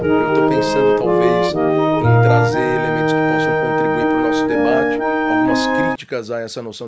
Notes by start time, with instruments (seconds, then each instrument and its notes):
0.00 tuba D#3, saxophone D#4, horn G#4, clarinet A#4
0.27 horn G4
0.49 tuba G#3, horn G#4, clarinet C5
1.02 tuba F3, saxophone F4, clarinet D5
1.49 tuba D#3, saxophone A#3, horn G4, clarinet D#5
1.75 saxophone D#4
1.92 horn G#4
2.00 tuba A#2, horn A#4, clarinet F5
2.24 saxophone D4
2.48 tuba D#3, saxophone D#4, clarinet G5
4.00 tuba D#4
4.48 saxophone A#3, tuba D4, clarinet G#5
4.97 tuba D#4, saxophone D#4, clarinet G5
5.46 tuba C4, horn C5, clarinet G#5